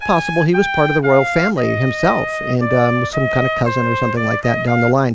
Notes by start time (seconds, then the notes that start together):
0.00 G#5
0.52 G5
1.02 F5
1.56 D#5
2.59 D5
3.12 D#5
3.64 C5
4.16 D5
4.43 D#5
4.66 F5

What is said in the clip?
possible he was part of the royal family himself and um, was some kind of cousin or something like that down the line,